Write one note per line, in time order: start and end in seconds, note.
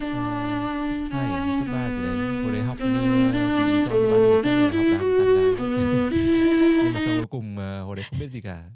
0.00 1.10 D4
1.10 1.66 C#4
1.66 2.77 B3
2.79 3.33 C4
3.33 3.89 D4
3.89 4.43 A3
4.43 4.71 D4
4.71 4.99 E4
4.99 5.55 F#4
5.57 6.11 B3
6.11 6.93 E4
6.93 7.21 D#4